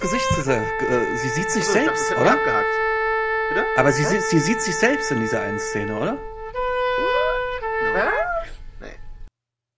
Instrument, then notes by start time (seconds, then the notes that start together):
oboe
0.00 C5
0.46 A4
6.53 B4
7.61 A4
8.04 G#4